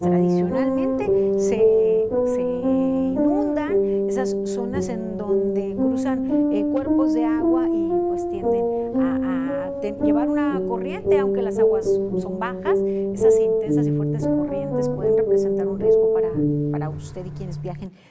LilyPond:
\new Staff \with { instrumentName = "tuba" } { \time 4/4 \tempo 4 = 114 f4 c'4 g4 a4 | b4 c'4 d'4 g4~ | g4 fis4 g4 c'4 | d'4 dis'4 e'4 f'4 |
ais4 c'4 cis'4 d'4 | fis4 g4 a8 g8 fis4 | g4 a4 d4 d'8 cis'8 | b8 a8 g4 a4 d4 | }